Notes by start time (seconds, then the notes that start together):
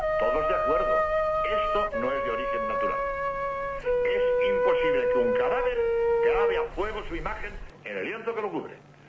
0.00 D#5
1.90 C#5
3.83 B4
5.74 A#4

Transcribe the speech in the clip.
todos de acuerdo, esto no es de origen natural. Es imposible que un cadáver grabe a fuego su imagen en el lienzo que lo cubre.